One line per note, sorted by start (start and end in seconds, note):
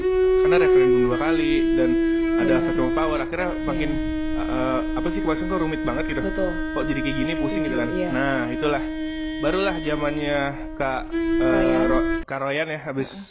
0.00 1.10 F#4
1.10 3.32 E4
3.38 11.11 D#4
11.11 12.22 E4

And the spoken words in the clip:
Karena referendum dua kali dan ada veto power. Akhirnya makin uh, apa sih kemarin kok rumit banget gitu. Betul. kok jadi kayak gini pusing gitu kan? iya. nah itulah. Barulah zamannya kak uh, Royan. Ro- Kak Royan ya habis